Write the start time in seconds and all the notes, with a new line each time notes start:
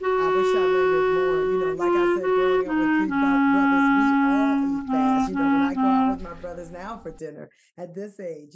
0.00 F#4
1.77 F4
2.19 F#4
2.64 D#4
3.07 C#4
4.84 C4
5.31 C#4
5.72 C4